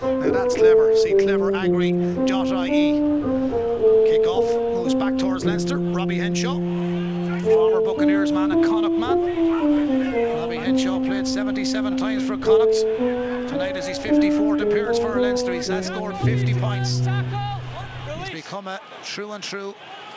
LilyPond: \new Staff \with { instrumentName = "tuba" } { \time 4/4 \tempo 4 = 111 c'8 b8 a4 g4 f4 | c'4 d'4 c'8 ais8 a4 | ais4 c'4 f2~ | f4.~ f16 a4 d'4 e'16~ |
e'8. f'8 e'8 d'8 c'8 ais4 c'16~ | c'2. a4 | b4 cis'4 d'4 gis8 ais8 | b4 fis4 b,2 | }